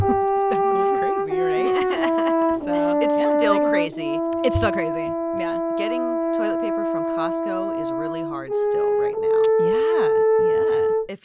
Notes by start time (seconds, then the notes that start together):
0.00 G4
1.29 F#4
1.94 E4
2.60 D4
3.91 E4
8.47 G#4
9.13 A4